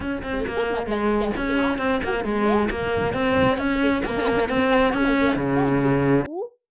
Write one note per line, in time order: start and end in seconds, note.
0.00 0.22 C#4
0.22 0.45 C4
0.47 0.86 A#3
0.86 1.31 G#3
1.37 1.77 C#4
1.77 2.00 C4
2.03 2.24 A#3
2.24 2.69 G#3
2.70 3.13 A#3
3.13 3.57 C4
3.57 4.02 C#4
4.05 4.49 A#3
4.49 4.93 C4
4.93 5.35 C#4
5.35 6.25 C#3